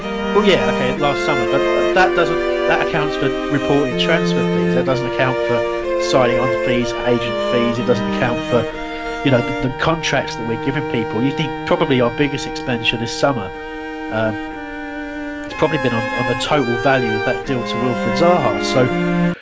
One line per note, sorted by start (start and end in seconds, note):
0.00 0.97 G3
0.00 0.97 A#3
0.00 0.99 A#4
0.00 0.97 D#5
0.97 1.95 A3
0.97 2.90 F4
0.97 1.94 C5
0.97 1.46 F5
1.46 1.94 D#5
1.94 2.91 B3
1.94 3.88 G4
1.94 2.92 D5
2.90 3.88 C4
2.90 3.87 D#4
2.90 4.85 D#5
3.89 4.86 F3
3.89 7.78 F4
3.89 4.86 A4
4.87 5.81 A#3
4.87 5.82 A#4
4.87 5.84 D5
5.81 6.75 A3
5.81 6.79 C5
5.81 6.80 C5
6.75 7.24 A#3
6.75 15.49 A#4
6.75 7.75 D5
7.26 7.75 G#3
7.75 8.24 G3
7.75 9.24 D#4
7.75 8.72 D#5
8.24 8.72 D#3
8.73 9.69 A#3
8.73 9.68 F5
9.24 9.71 D4
9.68 13.54 D#3
9.68 18.37 D#4
9.68 15.48 G5
13.54 14.51 D#4
14.54 15.51 D4
15.49 16.47 C4
15.49 16.46 C5
15.49 16.46 G#5
16.46 17.43 A#3
16.46 17.45 G4
16.46 17.42 G5
17.45 17.92 G#3
17.45 18.39 C5
17.45 19.34 F5
17.92 18.39 G3
18.37 18.87 G#3
18.37 19.34 D4
18.37 19.34 F4
18.89 19.34 F3